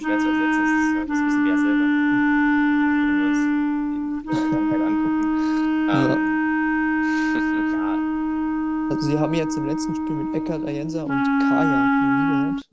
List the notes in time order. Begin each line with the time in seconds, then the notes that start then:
0.00 D#4
1.06 D4
4.23 D#4
11.06 C#4